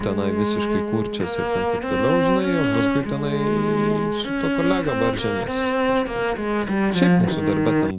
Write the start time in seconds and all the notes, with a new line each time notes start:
0.00 G#3
1.22 A#3
1.82 C4
2.42 C#4
3.04 G#3
4.24 C#4
4.85 C4
5.17 A#3
5.47 C4
6.06 A#3
6.36 G#3
6.68 G3
6.94 F3
7.30 D#3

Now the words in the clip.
tenai visiškai kurčias ir ten taip toliau, žinai, o Mhm. paskui tenai su to kolega varžėmės kažkaip. Šiaip mūsų darbe ten